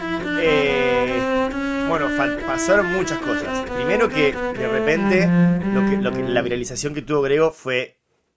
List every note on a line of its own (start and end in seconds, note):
0.00 0.22 E4
0.23 0.44 D4
0.44 0.66 C4
0.66 1.08 B3
1.08 1.51 C4
1.51 1.94 C#4
1.95 2.38 D4
2.41 2.80 E4
2.80 3.01 F4
3.02 3.23 E4
3.23 3.44 D4
3.45 3.67 C4
3.67 4.10 B3
4.11 4.32 C4
4.33 4.55 B3
4.56 4.95 A3
4.95 5.16 G3
5.18 5.61 F3
5.62 6.05 G3
6.05 6.48 C3